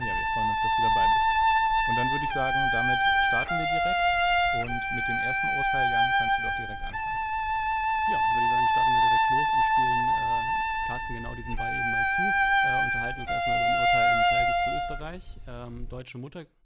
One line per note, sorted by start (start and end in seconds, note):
0.00 2.30 A5
2.30 3.45 G5
3.47 4.63 F5
4.67 6.92 G5
6.92 11.54 A5
11.57 13.26 G5
13.26 14.99 F5